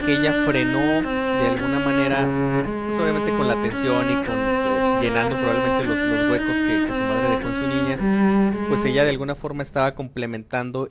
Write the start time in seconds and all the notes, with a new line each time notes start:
0.00 D4
0.51 D#4
1.04 C4
1.59 C#4
2.12 C#3
2.64 G#3
3.72 C#4
4.26 C4
5.05 A#3
5.31 C4
5.85 D4
6.37 D#4
6.88 C4
7.42 C#4
7.99 G3
8.52 G#3